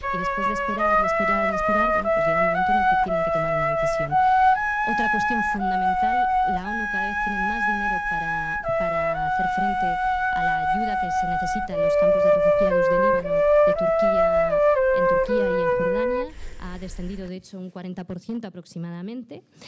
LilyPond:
\new Staff \with { instrumentName = "flute" } { \time 4/4 \tempo 4 = 118 cis''4. dis''8 e''4 dis''4 | e''4 fis''4 e''2 | fis''4 gis''2 fis''4~ | fis''4 gis''2.~ |
gis''4 e''4 fis''2~ | fis''2. d''4~ | d''4 c''4 d''4 e''4~ | e''8 d''8 c''4 b'2 | }